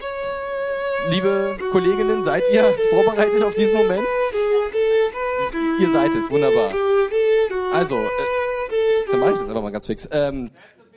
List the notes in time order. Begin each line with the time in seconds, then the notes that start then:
0.00 C#5
1.59 F#4
2.37 B4
2.76 A4
3.16 G#4
3.54 A4
3.96 B4
4.32 G#4
4.72 A4
5.12 B4
5.52 E4
6.30 A4
6.71 G4
7.11 A4
7.50 F#4
7.89 B4
8.69 A4
9.06 G4